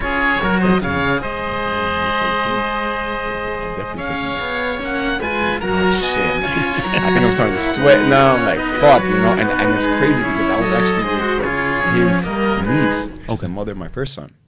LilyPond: <<
  \new Staff \with { instrumentName = "oboe" } { \time 4/4 \tempo 4 = 147 cis''4. dis''8 f''4 dis''4~ | dis''1~ | dis''4.~ dis''16 f''2 fis''16~ | fis''8. gis''4 ais''4 gis''4~ gis''16~ |
gis''8. ais''4~ ais''16 fis''2~ | fis''4 dis''4 cis''4 b'4~ | b'4 cis''4 dis''2 | cis''2 dis''4 b'4 | }
  \new Staff \with { instrumentName = "oboe" } { \time 4/4 gis'4 ais'8 c''8 cis''4 c''4~ | c''1~ | c''4.~ c''16 cis''2~ cis''16~ | cis''8. b'4 ais'4 dis''4 cis''16~ |
cis''2. b'4 | cis''4 b'4. ais'8 fis'4 | gis'4. cis''4. c''4 | gis'2 ais'4 gis'4 | }
  \new Staff \with { instrumentName = "cello" } { \time 4/4 f'4 fis'4 gis'2~ | gis'1~ | gis'2.~ gis'8. cis'16~ | cis'8. f'4 fis'2 f'16~ |
f'8. fis'4.~ fis'16 e'8 dis'4 | cis'4 dis'8 e'8 fis'4 dis'4~ | dis'4 e'4 a'4 gis'8 fis'8 | f'4 cis'4 ais4 dis'4 | }
  \new Staff \with { instrumentName = "cello" } { \time 4/4 cis'4 fis4 cis4 gis4~ | gis1~ | gis4.~ gis16 cis'4 b4 ais16~ | ais8. gis4 fis4 b4 cis'16~ |
cis'8. fis4~ fis16 ais4 gis4 | ais4 b4 fis4 b4 | gis4 cis'4 fis4 gis4 | cis4 f4 g4 gis4 | }
>>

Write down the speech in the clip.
He's like 13. He's like, well, when he hits 18, like, he, he, I'll definitely take him down. I'm like, oh shit. I'm like, I think I'm starting to sweat now. I'm like, fuck, you know. And and it's crazy because I was actually with his niece, which is the mother of my first son.